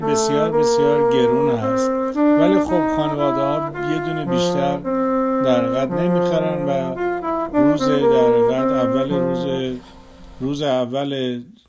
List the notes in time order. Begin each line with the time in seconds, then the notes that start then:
0.00 A3
0.50 A#3
1.60 C4
2.14 D4
2.66 D#4
3.17 E4
3.73 F4
4.25 F3
4.83 C4
5.88 F3
6.94 F4
7.21 E4
7.52 D4
7.78 C4
8.00 A#3
8.55 C4
9.09 F3